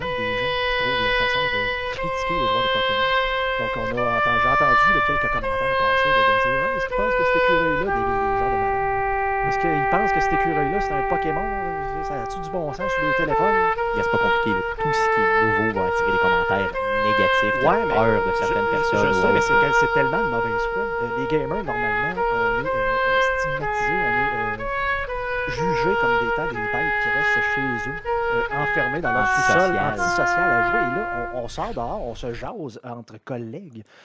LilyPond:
\new Staff \with { instrumentName = "oboe" } { \time 4/4 \tempo 4 = 61 b'2 c''2 | d''4. c''4. b'4 | g'1~ | g'4 c''8 a'8 ais'4 a'4 |
ais'4 c''4 ais'2~ | ais'2 gis'8 ais'8 c''4 | gis'4 cis''8 b'8 ais'4 gis'4~ | gis'8 ais'8 gis'8 fis'4 f'4. | }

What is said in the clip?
même des gens qui trouvent la façon de critiquer les joueurs de Pokémon. Donc, on a entendu, j'ai entendu là, quelques commentaires passer là, de dire Ah, est-ce qu'ils pensent que cet écureuil-là, des, des gens de madame, là, est-ce qu'ils pensent que cet écureuil-là, c'est un Pokémon Ça a-tu du bon sens sur le téléphone? Gars, C'est pas compliqué. là. Tout ce qui est nouveau va attirer des commentaires négatifs, de Ouais, peur de certaines Je- personnes. Je ou sais, mais c'est, tellement de mauvaise foi. Euh, les gamers, normalement, on est euh, euh, stigmatisés, on est euh, jugés comme des temps des bêtes qui restent chez eux, euh, enfermés dans leur sous-sol, antisocial à jouer. Et là, on, on sort dehors, on se jase entre collègues